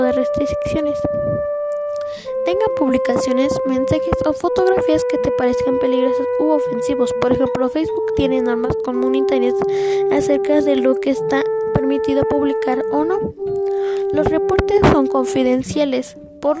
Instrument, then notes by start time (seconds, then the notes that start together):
horn
0.00 D5
2.24 C5
4.44 B4
7.80 A4
8.90 G4
11.11 A4
13.37 G4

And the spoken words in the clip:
de restricciones. Tengan publicaciones, mensajes o fotografías que te parezcan peligrosas u ofensivos. Por ejemplo, Facebook tiene normas comunitarias acerca de lo que está permitido publicar o no. Los reportes son confidenciales, por